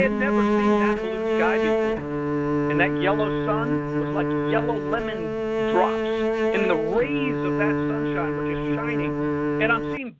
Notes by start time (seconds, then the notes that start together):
0.00 G#3
0.97 A3
1.98 D3
4.98 A3
7.00 D3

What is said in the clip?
had never seen that blue sky before. And that yellow sun was like yellow lemon drops and the rays of that sunshine were just shining. And I'm seeing